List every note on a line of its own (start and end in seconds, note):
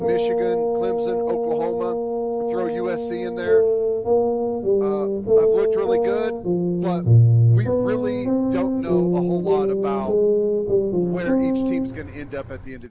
0.00 3.44 A#3
3.44 4.04 A3
4.04 4.63 A#3
4.63 5.23 G3
5.26 5.85 A3
5.85 6.44 A#3
6.44 7.04 F3
7.04 7.64 A#2
7.65 8.25 B3
8.25 8.85 C4
8.87 9.44 F3
9.44 10.04 G3
10.05 10.65 G#3
10.68 10.92 G3
10.92 11.22 F3
11.26 11.86 C4